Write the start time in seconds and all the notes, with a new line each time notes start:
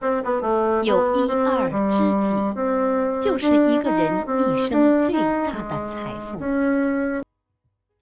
0.01 C4
0.24 B3
0.41 A3
0.86 B3
1.27 C4
1.71 G3
2.54 C4
3.41 D4
3.84 D#4
4.26 C4
4.72 D4
5.12 D#4
5.52 G#3
6.38 C#4